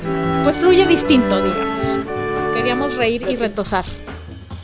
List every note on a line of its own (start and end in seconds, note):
0.00 0.51 E3
0.00 0.52 C#4
0.00 0.54 G4
0.00 0.52 E5
0.52 1.04 D3
0.52 1.54 D4
0.52 0.99 F#4
0.52 1.03 F#5
0.99 1.52 G3
0.99 1.50 B4
0.99 2.05 E5
1.52 2.03 A3
1.52 2.04 C#4
1.52 1.77 A4
1.77 2.02 G4
2.04 3.06 D3
2.04 3.06 A3
2.04 3.06 F#4
2.04 3.08 D5